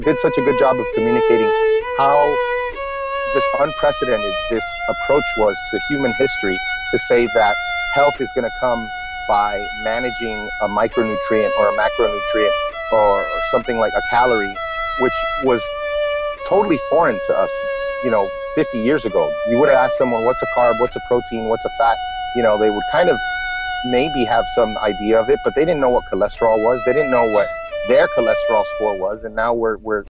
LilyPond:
\new Staff \with { instrumentName = "violin" } { \time 4/4 \tempo 4 = 66 b'4 a'4 b'4 cis''4 | dis''4 f''4 fis''2 | f''4 fis''2. | cis''4 d''4 e''4 fis''4 |
e''4 d''4 cis''2~ | cis''4 d''4 e''4 fis''4~ | fis''1~ | fis''4 e''4. d''4. | }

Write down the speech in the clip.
did such a good job of communicating how just unprecedented this approach was to human history to say that health is going to come by managing a micronutrient or a macronutrient or, or something like a calorie, which was totally foreign to us, you know, 50 years ago. You would have asked someone, what's a carb, what's a protein, what's a fat? You know, they would kind of maybe have some idea of it, but they didn't know what cholesterol was. They didn't know what their cholesterol score was. And now we're, we're,